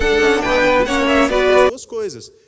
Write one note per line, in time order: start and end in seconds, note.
0.00 0.20 D4
0.00 0.86 D4
0.00 0.42 A4
0.00 0.41 F#5
0.20 0.41 C#4
0.41 0.86 B3
0.41 0.86 B4
0.41 0.84 G5
0.84 1.29 A#3
0.84 1.30 C#4
0.84 1.29 C#5
0.84 1.06 F#5
1.07 1.29 E5
1.29 1.69 B3
1.29 1.69 F#4
1.29 1.69 B4
1.29 1.69 D5